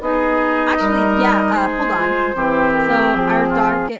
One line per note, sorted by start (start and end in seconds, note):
0.00 0.78 B3
0.00 1.95 D#4
0.00 0.78 G#4
0.00 1.54 D#5
0.78 1.55 G3
0.78 1.56 A#4
1.54 2.33 G#3
1.54 2.35 G#4
1.54 2.71 C5
1.95 2.34 F4
2.35 3.13 E3
2.35 3.89 C4
2.35 3.49 G4
2.72 3.11 A#4
3.12 3.89 F3
3.12 3.89 G#4
3.49 3.87 F4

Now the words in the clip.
like. Actually, yeah. Uh, hold on. So our dark.